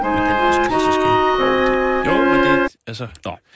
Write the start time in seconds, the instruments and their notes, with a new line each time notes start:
0.00 bassoon G#3, clarinet D#4, oboe C5, flute G#5
0.37 clarinet F4
0.68 bassoon D#4, clarinet F#4, oboe D#5, flute A#5
1.37 bassoon C4, flute G#5
2.03 bassoon C#4, clarinet F4, oboe C5